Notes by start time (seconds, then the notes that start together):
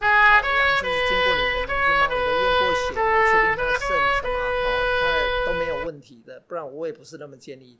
0.01 G#4
0.42 C#5
0.83 B4
1.67 C#5
2.09 B4
2.95 A4
3.57 B4
3.80 C#5
4.23 B4